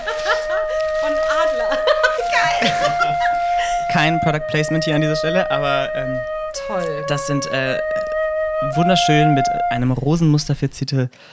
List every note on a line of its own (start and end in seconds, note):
0.00 2.18 D#5
2.18 4.36 F5
4.36 6.54 D#5
6.54 7.63 C#5
7.63 8.72 D#5
8.72 9.81 F5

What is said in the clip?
Von Adler. Geil. Kein Product Placement hier an dieser Stelle, aber ähm, Toll. das sind äh, wunderschön mit einem Rosenmuster verzierte